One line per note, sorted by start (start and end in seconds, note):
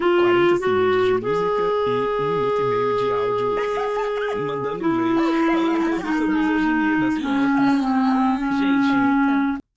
0.00 0.59 F4
0.59 1.19 F#4
1.21 4.80 G#4
4.80 6.00 E4
6.02 7.21 D#4
7.21 7.81 C#4
7.81 8.37 C4
8.37 9.57 C#4